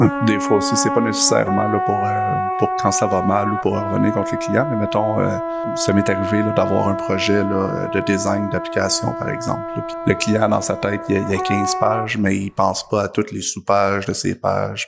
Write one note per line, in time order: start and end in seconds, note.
0.00 1.46 C#4
1.46 3.65 F#4
3.66 11.34 E4
11.35 12.09 F#4